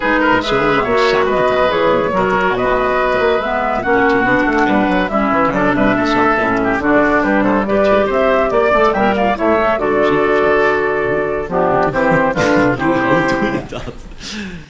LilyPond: <<
  \new Staff \with { instrumentName = "flute" } { \time 4/4 \tempo 4 = 141 b'4 e''2 dis''4 | cis''2 dis''2 | e''4 fis''2. | e''4 d''8 e''2~ e''8 |
d''4 b'8 c''8 d''4 e''4 | d''4 g''8 f''8 e''4 d''4~ | d''2. g'4 | c''4 b'4 c''2 | }
  \new Staff \with { instrumentName = "oboe" } { \time 4/4 gis'8 ais'8 b'4 cis''4 b'4~ | b'4 ais'4 b'2~ | b'4 fis'2 b'4 | e'4 a'8 b'8 a'4. g'8 |
fis'4 g'8 a'8 b'4 c''4 | d''4 e''8 d''8 cis''4 a'4~ | a'2. d'4 | g'4 f'4 g'2 | }
  \new Staff \with { instrumentName = "clarinet" } { \time 4/4 dis'4 gis'4 fis'2 | gis'4 fis'2. | b4 cis'4 d'2 | cis'4 d'2 cis'4 |
d'2 g'2~ | g'8 a'8 ais'4 e'8 a'8 fis'4~ | fis'2. b4 | c'4 d'4 e'2 | }
  \new Staff \with { instrumentName = "bassoon" } { \time 4/4 gis2 ais4 b4 | e4 fis4 b4. ais8 | gis4 ais4 b8 a8 g8 fis8 | g8 e8 fis8 g8 a4 a,4 |
d4 g2 c'4 | ais8 a8 g4 a4 d4~ | d2. f4 | e4 d4 c2 | }
>>